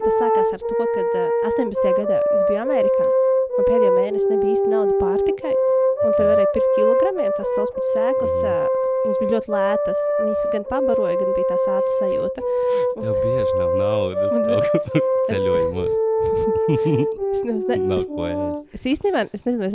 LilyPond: \new Staff \with { instrumentName = "horn" } { \time 4/4 \tempo 4 = 103 a'4 ais'2 c''8 d''8~ | d''8 c''4. b'4 g'4~ | g'4~ g'16 c''4 d''4 c''8.~ | c''16 d''8 b'8 c''2~ c''8.~ |
c''16 d''2 c''4.~ c''16~ | c''4~ c''16 b'4 c''4.~ c''16~ | c''16 d''4~ d''16 c''8. b'8. a'4~ | a'4. g'8 fis'4 d'4 | }